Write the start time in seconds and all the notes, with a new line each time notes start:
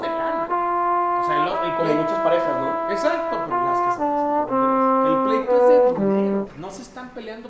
0.00 E4
0.49 F4
1.52 E4
3.50 F4
3.98 D4
4.48 C4
5.45 B3
5.97 G3